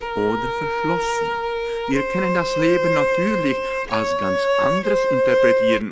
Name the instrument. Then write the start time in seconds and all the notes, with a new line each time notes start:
violin
0.00 A#4
1.94 C5
3.89 C#5
4.83 C5